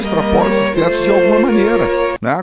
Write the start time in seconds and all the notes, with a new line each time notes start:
0.00 G3 A#3 A#4 D#5
0.40 C#5
0.74 A3 F4 C5
1.45 A#3 A#4 C#5